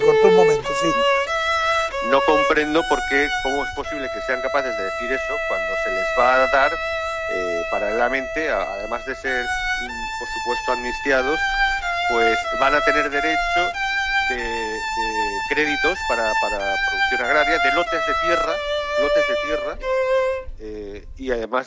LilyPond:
\new Staff \with { instrumentName = "violin" } { \time 4/4 \tempo 4 = 94 a'4 cis''4 e''4 cis''4 | fis''2 e''2~ | e''1~ | e''2~ e''8 fis''4 a''8~ |
a''4. g''4 f''4 e''8~ | e''8 f''4 g''4 a''4.~ | a''8 g''8 a''4 g''4 f''4 | e''4 d''2 c''4 | }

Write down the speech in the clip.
cortó un momento, sí. No comprendo por qué, cómo es posible que sean capaces de decir eso cuando se les va a dar eh, paralelamente, a, además de ser, in, por supuesto, amnistiados, pues van a tener derecho de, de créditos para, para, producción agraria, de lotes de tierra, lotes de tierra, eh, y además